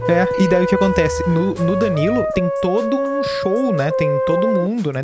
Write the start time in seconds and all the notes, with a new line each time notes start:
0.00 B4
1.56 C#5
1.95 D#5
2.34 C#5
3.89 C5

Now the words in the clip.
É. E daí o que acontece? No, no Danilo tem todo um show, né? Tem todo mundo, né?